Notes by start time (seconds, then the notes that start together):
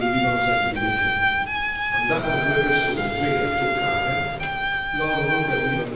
0.00 F5
0.75 G5
1.46 G#5
2.23 G5
2.96 F5
4.39 G5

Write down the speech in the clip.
lo dicono sempre di gente. Andavano due persone, tre a toccare, loro non capivano